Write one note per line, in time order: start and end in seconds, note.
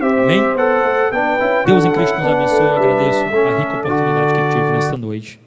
0.00 0.55 C4
0.00 0.57 G4
0.00 1.12 C5
0.00 0.56 E5
0.55 0.82 B3
0.55 1.12 A4
0.55 1.12 F#5
0.82 1.10 A3
1.11 1.39 B3
1.11 1.39 D4
1.11 1.67 B4
1.11 1.66 G5
1.39 1.67 C#4
1.39 1.64 E4
1.64 1.94 D4
1.64 1.92 F#4
1.64 2.17 A4
1.64 2.75 F#5
1.96 2.22 C#4
1.96 2.21 E4
2.17 2.49 B3
2.17 3.31 D4
2.17 3.27 B4
2.49 2.77 A3
2.75 3.31 G3
2.75 3.83 E5
3.30 3.86 A3
3.30 3.88 C#4
3.30 4.95 A4
3.83 4.96 D3
3.83 4.96 F#4
3.83 4.93 D5